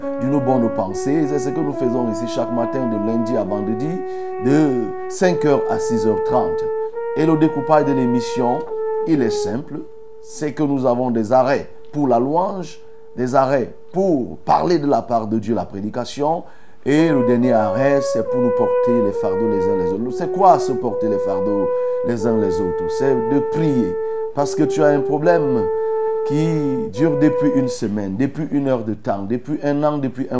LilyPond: \new Staff \with { instrumentName = "horn" } { \time 4/4 \tempo 4 = 69 cis'4 fis'4 e'2 | fis'2 a'2 | ais'2 a'8 gis'8 a'4~ | a'1~ |
a'2.~ a'8 b'8 | cis''4 b'4 ais'4 fis'4 | b'4. a'2~ a'8 | g'4 a'2 b'4 | }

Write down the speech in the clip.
d'une bonne pensée. C'est ce que nous faisons ici chaque matin de lundi à vendredi, de 5h à 6h30. Et le découpage de l'émission, il est simple. C'est que nous avons des arrêts pour la louange, des arrêts pour parler de la part de Dieu, la prédication. Et le dernier arrêt, c'est pour nous porter les fardeaux les uns les autres. C'est quoi se porter les fardeaux les uns les autres? C'est de prier. Parce que tu as un problème qui dure depuis une semaine, depuis une heure de temps, depuis un an, depuis un